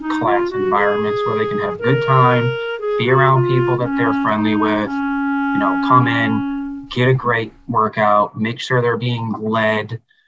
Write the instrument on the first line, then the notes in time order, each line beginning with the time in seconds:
clarinet
0.00 D#4
0.24 F4
0.49 F#4
0.75 G#4
1.79 A#4
2.79 G#4
3.04 F#4
3.32 F4
3.80 C#4
4.32 D#4
4.83 C#4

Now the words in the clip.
class environments where they can have good time, be around people that they're friendly with, you know, come in, get a great workout, make sure they're being led